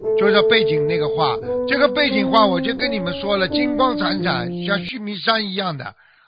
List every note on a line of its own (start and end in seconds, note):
0.02 1.42 A3
1.42 2.08 B3
2.08 2.77 C4
2.79 3.49 C#4
3.50 4.17 D4
4.17 4.87 F3